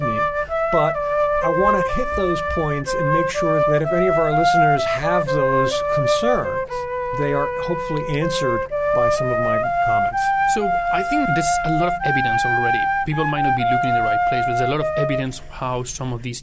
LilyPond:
\new Staff \with { instrumentName = "flute" } { \time 4/4 \tempo 4 = 126 d''4 e''4 d''4 c''4 | d''2 c''4 d''4 | e''4 f''4 e''8 d''8 c''4 | d''4. c''8 b'2~ |
b'4~ b'16 c''4 d''4 dis''8.~ | dis''16 f''4 g''4 f''4.~ f''16~ | f''4~ f''16 g''2~ g''16 gis''8 | g''8 f''2~ f''8 dis''4 | }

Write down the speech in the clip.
me. But I want to hit those points and make sure that if any of our listeners have those concerns, they are hopefully answered by some of my comments. So I think there's a lot of evidence already. People might not be looking in the right place, but there's a lot of evidence of how some of these